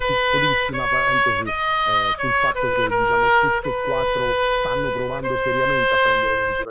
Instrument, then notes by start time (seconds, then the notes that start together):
oboe
0.00 B4
0.72 C#5
1.45 D#5
2.18 C#5
2.54 B4
2.89 A#4
3.63 B4
5.22 C5